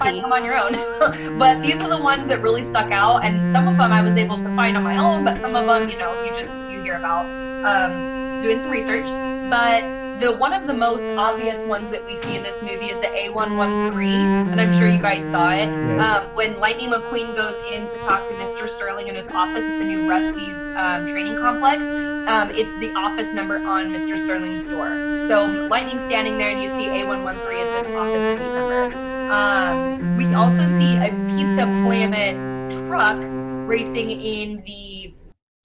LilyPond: \new Staff \with { instrumentName = "cello" } { \time 4/4 \tempo 4 = 56 ais4 dis4 ais,4 f4 | g4 a8 ais8 c'2~ | c'2 a4 ais4~ | ais8 gis8 g8 f8 dis4 ais4~ |
ais2 dis'4 d'4~ | d'4 dis'2 d'4 | c'4. ais8 a8 b8 c'4 | f4 g4 c2 | }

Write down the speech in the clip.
finding them on your own. but these are the ones that really stuck out, and some of them I was able to find on my own, but some of them, you know, you just you hear about um, doing some research. But the one of the most obvious ones that we see in this movie is the A113, and I'm sure you guys saw it Yes. um, when Lightning McQueen goes in to talk to Mr. Sterling in his office at the new Rust-eze um, training complex, um, it's the office number on Mr. Sterling's door. So Lightning's standing there, and you see A113 is his office suite number. Um, we also see a Pizza Planet truck racing in the